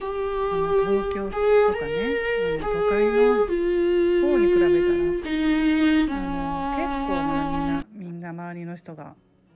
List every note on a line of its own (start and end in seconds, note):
0.00 1.31 G4
1.32 1.74 G#4
1.74 2.60 A#4
2.62 3.48 G#4
3.48 5.22 F4
5.25 6.07 D#4
6.07 7.81 C#4